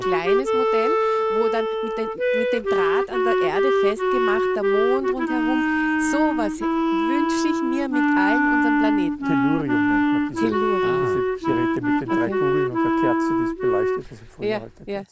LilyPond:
\new Staff \with { instrumentName = "clarinet" } { \time 4/4 \tempo 4 = 137 fis'8 g'8 a'2.~ | a'4 b'4 g'4 fis'4 | g'4 fis'4. g'4 fis'16 e'16 | dis'2. e'4~ |
e'2 d'2~ | d'4 cis'4 d'4. e'8 | fis'2 e'4 d'8 e'8 | fis'4 e'2 fis'4 | }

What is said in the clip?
kleines Modell, wo dann mit, den, mit dem Draht an der Erde festgemacht, der Mond rundherum, sowas wünsche ich mir mit allen unseren Planeten. Tellurium nennt man diese, Tellurium. Ah, diese Geräte mit den drei Okay. Kugeln und der Kerze, die ist beleuchtet. Also früher Ja, halt ja.